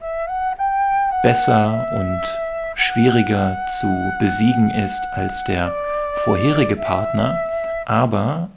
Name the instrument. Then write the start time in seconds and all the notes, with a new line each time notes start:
flute
0.00 E5
0.27 F#5
0.57 G5
1.10 F#5
1.65 E5
2.76 F#5
5.63 D5
6.76 E5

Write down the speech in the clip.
besser und schwieriger zu besiegen ist als der vorherige Partner, aber